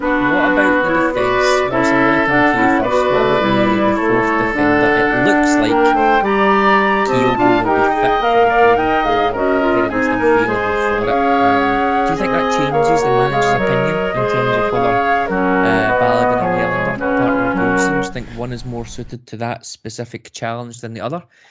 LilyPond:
<<
  \new Staff \with { instrumentName = "flute" } { \time 4/4 \tempo 4 = 106 b'4. cis''8 d''4 e''4 | fis''4 d''2 cis''4 | fis''2 g''4 ais''4~ | ais''8 a''4 g''4 f''4 g''8 |
f''8 dis''4 gis''2 f''8~ | f''8 fis''4 gis''4 f''8 fis''8 f''8 | dis''2 f''4 ais'4 | dis''4 cis''4 b'4 ais'4 | }
  \new Staff \with { instrumentName = "oboe" } { \time 4/4 fis'2 b'4 a'4~ | a'4 b'2 a'4~ | a'2 ais'8 c''8 d''4~ | d''8 dis''8 f''8 ais'8 dis''4 d''8 dis''8~ |
dis''8 ais'4 gis'8 ais'8 c''4 cis''8~ | cis''4. dis''4 cis''4.~ | cis''4 c''4 cis''4 fis'4~ | fis'4 gis'4 fis'8 f'8 fis'4 | }
  \new Staff \with { instrumentName = "clarinet" } { \time 4/4 d'4. e'8 fis'4 e'4 | d'8 e'8 fis'4 e'2 | d'2. g'4~ | g'4 f'8 g'8 gis'8 ais'4. |
gis'8 fis'8 f'8 dis'4 gis'4.~ | gis'2. fis'8 gis'8 | ais'4 gis'2 cis'4 | b4. gis8 cis'2 | }
  \new Staff \with { instrumentName = "bassoon" } { \time 4/4 b2. cis'4 | d'8 cis'8 b8 a8 g4 a4 | d4 d'4 ais8 a8 g4~ | g8 c'8 d'8 dis'4 ais4 dis'8~ |
dis'8 cis'4 c'8 ais8 gis4 cis'8~ | cis'4. c'4 ais4 gis8 | fis4 gis4 cis4 fis4 | b4 f4 cis4 fis4 | }
>>